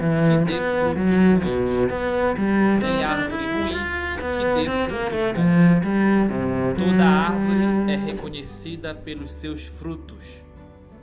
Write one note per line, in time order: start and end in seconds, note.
0.00 0.47 E3
0.51 0.95 B3
0.95 1.42 F#3
1.43 1.89 B2
1.89 2.36 B3
2.37 2.81 G3
2.81 3.04 C4
3.07 3.30 D4
3.30 3.72 E4
3.72 4.19 F4
4.21 4.66 B3
4.66 4.89 C4
4.89 5.11 A#3
5.11 5.34 A3
5.36 5.82 F3
5.83 6.29 G3
6.29 6.75 C3
6.76 7.23 F#3
7.23 8.16 G3